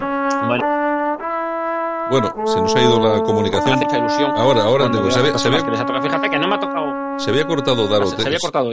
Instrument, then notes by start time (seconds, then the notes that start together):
trombone
0.00 C#4
0.59 D4
1.19 E4
2.35 A3
3.55 D4
4.70 C#4